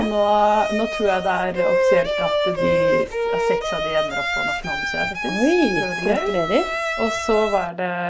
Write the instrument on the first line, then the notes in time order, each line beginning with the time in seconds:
violin
0.00 D#5
1.54 C5
2.04 D5
2.55 C5
3.11 A#4
3.61 D#5
4.10 F5
4.63 G5
5.14 G#5
6.14 E5